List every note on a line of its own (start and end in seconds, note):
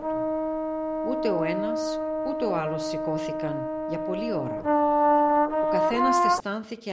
0.00 4.63 D#4
4.63 5.49 D4
5.49 5.93 D#4
5.94 6.38 F4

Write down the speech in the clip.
του. Ούτε ο ένας ούτε ο άλλος σηκώθηκαν για πολλή ώρα. Ο καθένας αισθάνθηκε